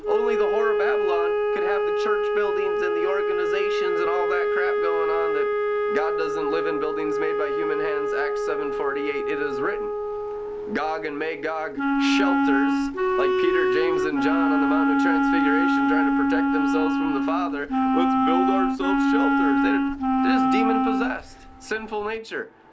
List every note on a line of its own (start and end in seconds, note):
0.00 11.76 G#4
11.76 12.94 C#4
12.94 14.11 F#4
14.11 17.64 C#4
17.69 18.78 C4
18.78 19.95 C#4
19.98 21.16 C4